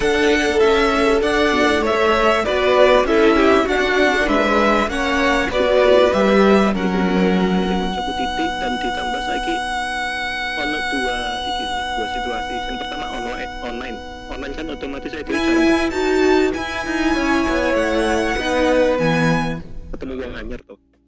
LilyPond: <<
  \new Staff \with { instrumentName = "violin" } { \time 4/4 \tempo 4 = 98 fis''4 e''4 fis''4 e''4 | d''4 e''4 fis''4 e''4 | fis''4 d''4 e''4 fis''4~ | fis''1~ |
fis''1~ | fis''1~ | fis''4 gis''4 a''4 gis''4~ | gis''4 fis''2 gis''4 | }
  \new Staff \with { instrumentName = "violin" } { \time 4/4 a'2 d''4 cis''4 | b'4 a'8 g'8 fis'4 b'4 | cis''4 b'2 ais'4~ | ais'4 b'2.~ |
b'1~ | b'1~ | b'1 | cis''2 b'2 | }
  \new Staff \with { instrumentName = "viola" } { \time 4/4 a'1 | fis'4 e'4 d'2 | cis'4 fis'4 g'4 cis'4~ | cis'4 dis'2.~ |
dis'1~ | dis'1~ | dis'4 e'4 fis'4 e'4~ | e'2 dis'4 b4 | }
  \new Staff \with { instrumentName = "cello" } { \time 4/4 d'4 cis'4 d'4 a4 | b4 cis'4 d'4 gis4 | ais4 b4 g4 fis4~ | fis4 b2.~ |
b1~ | b1~ | b4 e'4 dis'4 e'8 dis'8 | cis'8 b8 a4 b4 e4 | }
>>